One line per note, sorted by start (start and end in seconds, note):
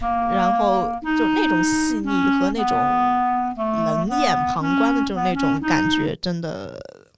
0.01 1.02 A#3
1.02 2.03 D#4
2.03 2.54 C#4
2.55 3.56 B3
3.56 4.07 A3
4.07 4.58 B3
4.59 5.10 C#4
5.13 5.33 B3
5.33 5.59 C#4
5.60 6.08 D#4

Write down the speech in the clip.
然后就那种细腻和那种冷眼旁观的就是那种感觉，真的